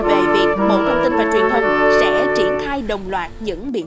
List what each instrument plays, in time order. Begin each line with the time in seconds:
0.00 bassoon D3, clarinet F4, oboe A4, flute D5
0.54 bassoon G3, clarinet E4, oboe A#4
0.83 bassoon E3
1.08 bassoon A3, oboe A4, flute C#5
1.35 clarinet F#4
1.52 clarinet G4
1.61 bassoon D3, clarinet F#4, flute D5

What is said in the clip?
về việc Bộ Thông tin và Truyền thông sẽ triển khai đồng loạt những biện